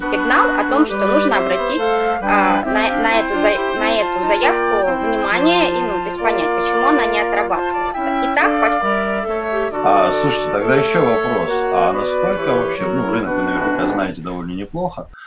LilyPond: <<
  \new Staff \with { instrumentName = "flute" } { \time 4/4 \tempo 4 = 136 b'2 d''4 e''4 | f''4 g''4 e''8 f''8 g''4~ | g''4 a''4 g''2 | a''2 f''2~ |
f''4 a''4 g''4 f''4 | e''2 d''2 | e''2 fis''4 d''4 | cis''2 b'2 | }
  \new Staff \with { instrumentName = "oboe" } { \time 4/4 fis'2 b'4 c''4~ | c''4 b'4 g'4 c''4~ | c''2 d''4 c''4~ | c''2 d''2~ |
d''4 c''8 d''8 e''4 d''4~ | d''4 cis''4 a'2 | cis''2. b'4~ | b'4 ais'4 fis'2 | }
  \new Staff \with { instrumentName = "clarinet" } { \time 4/4 d'2 g'2 | a'4 d'4 c'8 d'8 e'8 f'8 | g'8 e'8 f'2 e'4 | f'1~ |
f'2 e'4 a'4 | ais'4 a'8 g'8 fis'2 | a'2 fis'2 | g'4 fis'8 e'8 d'2 | }
  \new Staff \with { instrumentName = "bassoon" } { \time 4/4 b4. a8 g4 c'8 b8 | a4 g4 c'4. d'8 | e'8 c'8 f'8 dis'8 ais4 c'4 | f2 ais2~ |
ais4 f'4 cis'4 d'4 | g4 a4 d2 | a2 ais4 b4 | e4 fis4 b,2 | }
>>